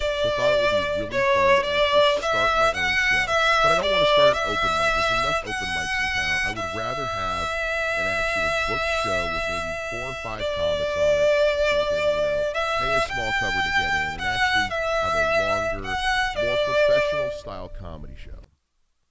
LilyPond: \new Staff \with { instrumentName = "violin" } { \time 4/4 \tempo 4 = 110 d''2 cis''4 d''4 | e''4 fis''4 e''4 d''4 | e''2 fis''2 | e''1~ |
e''2. d''4~ | d''2. e''4 | g''2 fis''4 e''4~ | e''4 fis''4 d''2 | }